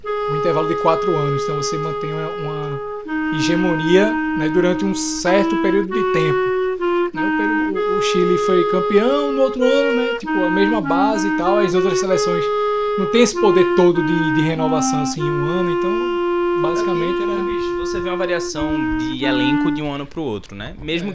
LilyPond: \new Staff \with { instrumentName = "clarinet" } { \time 4/4 \tempo 4 = 97 gis'1~ | gis'4 dis'2.~ | dis'8 e'4 fis'4. f'8 dis'8~ | dis'8 gis'2. ais'8~ |
ais'8 dis'4 cis'8 dis'8 f'8 fis'8 gis'8~ | gis'4. f'4 dis'4 c'8~ | c'8 f'2.~ f'8~ | f'2 dis'4 d'4 | }